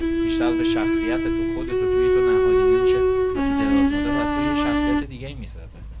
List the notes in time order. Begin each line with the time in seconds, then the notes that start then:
0.00 E4
1.68 F#4
3.35 C#4
3.91 D4